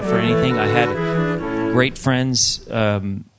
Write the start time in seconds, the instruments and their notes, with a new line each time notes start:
0.00 cello F#3 A3, clarinet A4, flute D5
0.27 cello E3, flute C#5
0.47 cello D3 F#4, flute B4
0.93 cello E3 E4, clarinet G#4
1.16 cello D4
1.38 cello A2 C#4, clarinet E4, flute A4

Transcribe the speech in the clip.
it for anything. I had great friends, um,